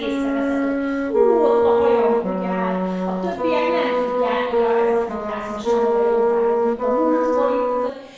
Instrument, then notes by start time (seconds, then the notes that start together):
bassoon
0.00 C#4
1.13 A#3
2.22 F#3
3.37 B3
4.50 A#3
5.07 G#3
5.63 A#3
6.77 B3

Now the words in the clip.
észreveszed, hogy ú, ott a hajam hogy állt, a többiek nem tudják, hogy a, ez a fodrász most nem olyan jó vágott, mint a múltkor itt, hogy